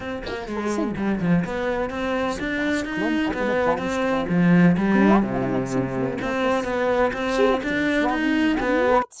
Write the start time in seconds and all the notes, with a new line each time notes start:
0.00 C4
0.24 A#3
0.47 G#3
0.96 G3
1.20 F3
1.44 B3
1.90 C4
2.39 D4
2.84 D#4
3.33 B3
3.78 C4
4.29 F3
4.77 G3
5.22 C3
6.21 C4
6.64 B3
7.13 C4
7.63 D4
8.09 D#4
8.60 B3